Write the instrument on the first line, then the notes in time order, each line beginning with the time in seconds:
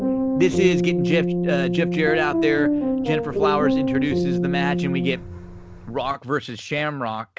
tuba
0.00 C4
0.52 F3
2.05 F4
2.31 E4
2.56 D4
2.80 C4
3.05 A#3
3.34 G3
3.58 C4
4.10 F3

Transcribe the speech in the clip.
this is getting Jeff uh, Jeff Jarrett out there. Gennifer Flowers introduces the match, and we get Rock versus Shamrock.